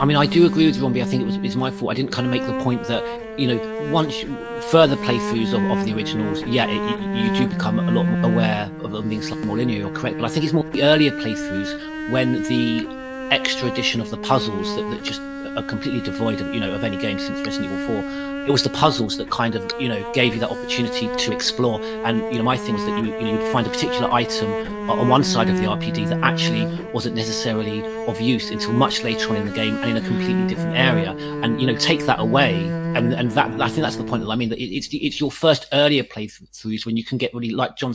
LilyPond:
\new Staff \with { instrumentName = "cello" } { \time 4/4 \tempo 4 = 56 g2 c'8 ais8 a4 | ais8 gis8 g8 dis8 gis8 g8 f4 | dis2 d'4 dis'4 | c'4 gis4 cis'2~ |
cis'2 ais4 b4 | a4 gis8 a8 b8 a8 gis8 fis8 | e4 a4. gis8 a8 cis'8 | fis8 e8 d4 e4 a,4 | }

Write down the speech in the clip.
I mean, I do agree with Romby. I think it was it's my fault. I didn't kind of make the point that you know once further playthroughs of, of the originals, yeah, it, you, you do become a lot more aware of them being slightly more linear. You're correct, but I think it's more the earlier playthroughs when the extra addition of the puzzles that, that just are completely devoid of you know of any game since Resident Evil 4 it was the puzzles that kind of you know gave you that opportunity to explore. And you know my thing was that you you know you'd find a particular item on one side of the RPD that actually wasn't necessarily of use until much later on in the game and in a completely different area. And you know take that away and and that I think that's the point that I mean it's it's your first earlier playthroughs when you can get really like John